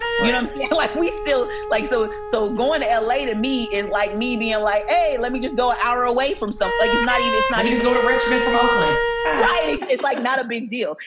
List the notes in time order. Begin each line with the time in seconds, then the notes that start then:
0.00 A#4
0.42 G#4
6.62 A#4
7.09 C5
7.56 A#4